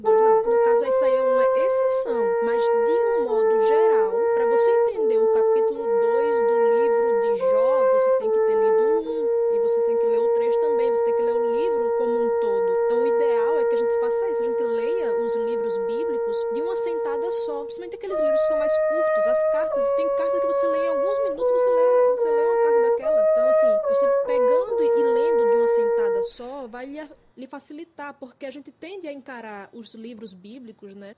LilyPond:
\new Staff \with { instrumentName = "horn" } { \time 4/4 \tempo 4 = 73 a'8 ais'8 c''4. ais'4. | a'4 ais'4 a'4 ais'4~ | ais'4 c''4 a'4 ais'4~ | ais'1~ |
ais'1~ | ais'2 dis''2 | cis''2 b'4 ais'4 | dis''4 cis''8 b'8 ais'2 | }